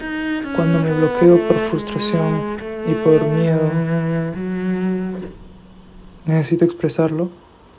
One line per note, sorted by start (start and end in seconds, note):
0.00 0.43 D#4
0.43 0.87 C#4
0.87 1.28 B3
1.28 1.71 A3
1.71 2.58 G#3
2.60 3.45 A3
3.45 4.32 E3
4.34 5.21 F#3